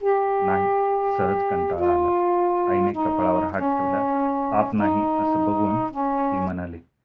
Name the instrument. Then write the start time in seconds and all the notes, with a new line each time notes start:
saxophone
0.00 G4
1.75 F4
2.92 D#4
3.54 C#4
4.74 D#4
5.90 C#4